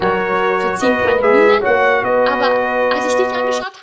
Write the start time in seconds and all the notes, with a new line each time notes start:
0.00 F#3 F#4 A#4 C#5
0.80 B3 B4 D#5
1.03 A#3
1.21 G#3 G#4 E5
1.60 F#4 C#5 F#5
1.66 A#3
2.02 B3 B4 D#5